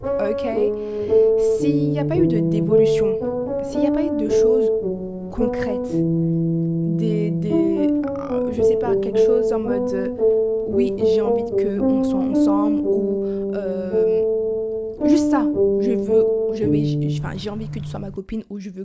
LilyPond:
\new Staff \with { instrumentName = "tuba" } { \time 4/4 \tempo 4 = 112 cis'4 gis4 a4 d4 | e4 a4 b8 cis'8 d'4 | a4 fis4 b4 e4~ | e2 e'8 d'8 cis'8 b8 |
a8 g8 a4 b4 a4 | g8 a8 ais8 g8 c'4 d'4 | g2 a2 | d'4 g4 a4 d4 | }